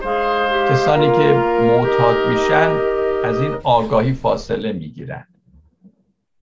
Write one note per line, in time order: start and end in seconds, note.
0.00 0.92 G#3
0.00 0.49 G#4
0.00 0.90 C5
0.00 1.83 F5
0.49 0.94 G4
0.93 1.82 A#3
0.93 1.80 F4
0.93 3.61 A#4
1.80 3.61 D#3
1.80 3.59 G4
1.80 3.62 D#5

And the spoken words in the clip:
کسانی که معتاد میشن از این آگاهی فاصله می‌گیرن.